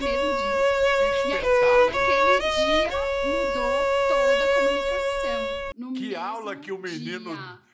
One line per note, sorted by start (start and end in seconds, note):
0.00 1.42 C#5
1.42 1.90 B4
1.93 2.40 C#5
2.40 2.88 D#5
2.89 5.72 C#5